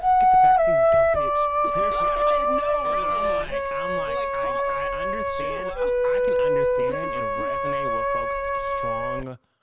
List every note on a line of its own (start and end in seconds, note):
0.00 0.57 F#5
0.57 1.14 E5
1.14 3.45 D5
3.49 5.76 C#5
5.76 6.91 B4
6.91 9.22 C#5